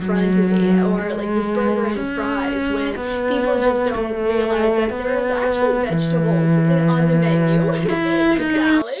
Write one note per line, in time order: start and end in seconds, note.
0.00 0.98 F#3
1.00 1.95 G#3
1.95 2.94 C#4
2.96 3.94 B3
3.95 4.89 A3
4.89 5.87 B3
5.89 7.86 E3
7.88 8.37 E4
8.38 8.82 D#4